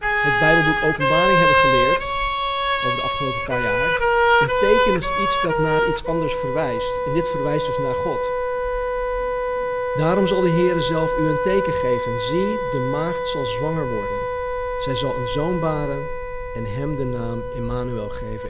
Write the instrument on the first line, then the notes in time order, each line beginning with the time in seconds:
oboe
0.01 G#4
0.99 C5
2.00 C#5
3.50 B4
4.00 A#4
4.47 B4
5.01 C#5
5.48 A#4
6.04 B4